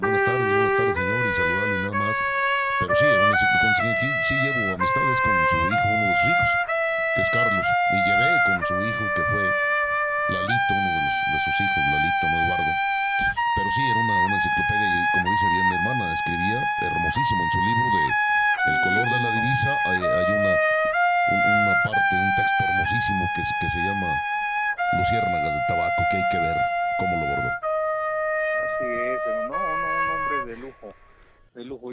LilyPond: \new Staff \with { instrumentName = "trumpet" } { \time 4/4 \tempo 4 = 63 g'4 b'4 cis''4 d''8 fis''8 | e''4 c''4 f''4 e''4 | f''4 d''2 g''4~ | g''2 ais''4 gis''4 |
ais''8 gis''4. ais''4 gis''8 fis''8 | gis''4 dis''4 f''4 g''4 | gis''2 f''2~ | f''4 dis''2 cis''4 | }